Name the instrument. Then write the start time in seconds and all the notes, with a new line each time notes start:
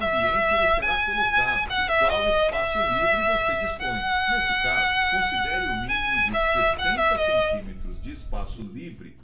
violin
0.00 E5
0.81 G#5
1.69 F#5
1.88 E5
2.09 D#5
2.52 E5
3.78 F#5
5.88 G#5
6.33 E5
6.78 F#5
6.97 E5
7.17 D#5